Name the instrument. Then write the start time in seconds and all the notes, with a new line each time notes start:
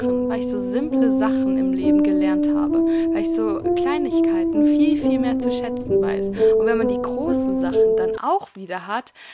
tuba
0.00 B3
0.90 C4
1.82 D4
2.69 E4
3.64 F4
4.10 E4
4.53 D4
5.02 C4
5.40 B3
5.88 G3
6.37 A3
6.81 B3
7.26 C4
7.72 A3